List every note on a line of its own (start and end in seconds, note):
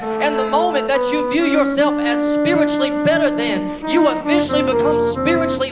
0.00 0.90 A3
0.92 1.36 B3
1.37 1.77 C#4
1.77 3.79 D4
3.82 4.24 D#4
4.24 4.46 D4
4.48 4.70 C4
4.70 5.14 A#3
5.14 5.58 C4